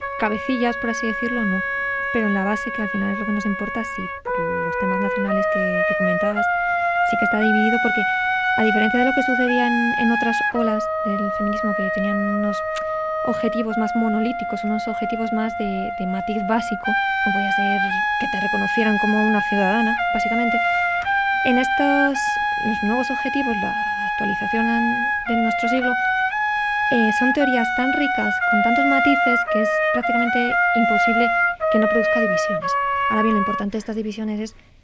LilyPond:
\new Staff \with { instrumentName = "trumpet" } { \time 4/4 \tempo 4 = 57 cis''1 | b'4 dis''4 f''4 fis''4~ | fis''4 gis''4 dis''2~ | dis''4 f''2. |
g''4 gis''2 f''4 | g''4 gis''2. | f''8 fis''8 gis''4 fis''4 f''4 | dis''8 f''16 fis''16 f''4 dis''4 cis''4 | }